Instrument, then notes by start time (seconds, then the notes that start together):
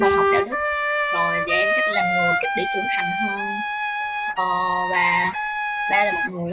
trumpet
0.00 G4
0.51 D5
1.48 D#5
1.93 F5
2.43 G5
3.37 G#5
4.35 A#5
5.33 G#5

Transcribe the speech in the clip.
bài học đạo đức. Rồi dạy em cách làm người cách để trưởng thành hơn. À, và ba là một người